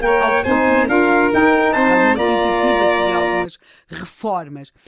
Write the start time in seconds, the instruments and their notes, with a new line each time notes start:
0.00 tuba A#3, saxophone A#4, violin C#5, trumpet G5
0.43 tuba C4, saxophone D#4, violin C5, trumpet G#5
0.88 tuba D4, saxophone F4, violin A#4, trumpet F5
1.31 saxophone D#4, tuba D#4, trumpet G5
1.72 tuba C4, violin C5, trumpet A5
2.15 tuba A#3, saxophone F4, violin D5, trumpet A#5